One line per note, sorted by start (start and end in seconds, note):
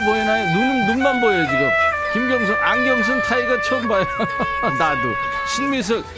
0.00 0.95 G5
1.00 1.47 F#5
1.47 1.91 E5
1.91 3.82 D5
3.83 5.73 C#5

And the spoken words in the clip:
보이나요? 눈은 눈만 보여요 지금. 김경순 안경 쓴 tiger 처음 봐요. 나도. 신미숙